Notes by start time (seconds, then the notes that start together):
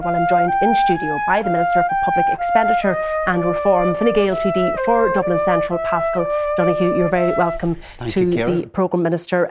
0.00 F5
0.47 G5
0.93 G#5
1.42 F5
1.88 G5
2.37 F5
2.81 D#5
3.32 D5
4.29 E5
4.77 C5
5.21 D5
5.70 E5
6.18 D5
7.13 E5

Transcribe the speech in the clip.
While I'm joined in studio by the Minister for Public Expenditure and Reform, Fine Gael TD for Dublin Central, Paschal Donohoe. You're very welcome Thank to you, the Programme Minister.